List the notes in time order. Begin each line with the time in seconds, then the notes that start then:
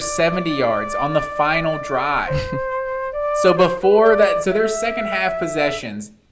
0.00 D5
2.26 C5
3.12 D5
3.56 C5
3.81 B4
4.00 D5
4.48 E5